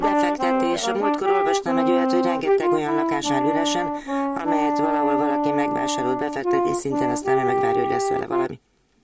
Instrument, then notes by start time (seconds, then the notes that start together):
saxophone
0.00 D4
0.37 C4
0.80 A#3
1.00 D4
1.21 G4
1.63 C4
2.44 G4
2.59 F4
2.83 E4
3.20 D4
4.02 C#4
4.41 D4
6.40 F4
6.87 D4
7.22 G4
8.27 F4